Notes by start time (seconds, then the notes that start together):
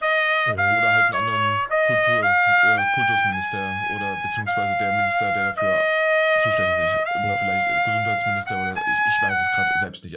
0.01 D#5
0.57 F5
1.12 C#5
1.69 D#5
2.22 F5
2.77 G5
3.32 G#5
4.46 F5
5.56 D#5
7.05 F5
8.45 F#5
8.75 G#5
9.29 F#5